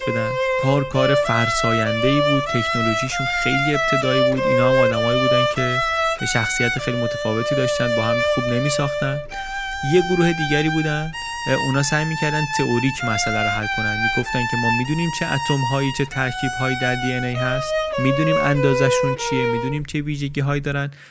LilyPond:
\new Staff \with { instrumentName = "violin" } { \time 4/4 \tempo 4 = 97 c''4. d''8 e''4 d''4 | e''4 f''4 e''8 d''8 c''4 | d''4 e''4 fis''4 d''4~ | d''2. g''4~ |
g''2 ais''4 a''4~ | a''4 f''4 g''4 a''4 | ais''2 fis''2 | dis''4 cis''4 b'4 ais'4 | }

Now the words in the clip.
بدن. کار کار فرساینده ای بود تکنولوژیشون خیلی ابتدایی بود. اینا هم آدمایی بودن که شخصیت خیلی متفاوتی داشتن با هم خوب نمی ساختن یه گروه دیگری بودن اونا سعی می‌کردن تئوریک مسئله رو حل کنن. می‌گفتن که ما می‌دونیم چه اتم هایی چه ترکیب هایی در دی ای هست. می‌دونیم اندازشون چیه می‌دونیم چه ویژگی هایی دارن.